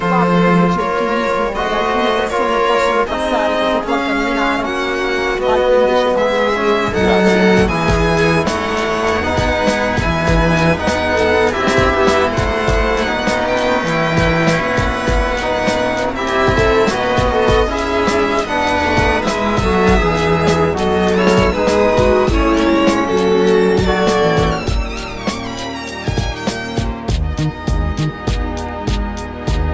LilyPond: <<
  \new Staff \with { instrumentName = "violin" } { \time 4/4 \tempo 4 = 78 c''4 cis''4 dis''4 cis''4 | dis''4 f''4 fis''4 dis''4 | e''4 fis''4 gis''4 fis''4~ | fis''4 gis''4 fis''4 e''4 |
fis''4. g''4. fis''4~ | fis''4 e''4 dis''4 e''4 | fis''4 e''2 dis''8 cis''8 | b'4 cis''4 a'4 d''4 | }
  \new Staff \with { instrumentName = "viola" } { \time 4/4 a'4 ais'4 c''4 ais'4 | gis'2 fis'2 | gis'4 a'4 gis'4 cis''4 | b'2~ b'8 a'8 g'4 |
c''4 b'2.~ | b'4 g'8 a'8 b'8 a'8 gis'4 | b'4. a'8 gis'4 a'4 | gis'8 fis'8 e'4 fis'4 a'4 | }
  \new Staff \with { instrumentName = "trombone" } { \time 4/4 f'2 fis'4 f'4 | dis'4 cis'2 b4~ | b8 cis'8 dis'4 e'2 | dis'4 e'4 dis'4 e'4~ |
e'4 dis'4 e'2 | dis'4 e'4 fis'4 e'4 | d'4 e'8 fis'8 gis'4 fis'8 e'8 | dis'4 cis'2 fis'4 | }
  \new Staff \with { instrumentName = "cello" } { \time 4/4 f4 ais4 a4 ais4 | c'4 cis'4 ais4 b4 | gis4 fis4 e4 a4 | b4 e4 b4 c'8 b8 |
a4 b4 e4 b4~ | b4 c'4 b4 cis'4 | b8 a8 gis8 fis8 e4 fis4 | gis4 a8 gis8 fis4. e8 | }
>>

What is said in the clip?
qua perché invece il turismo e alcune persone possono passare perché portano denaro, altre invece no. Grazie.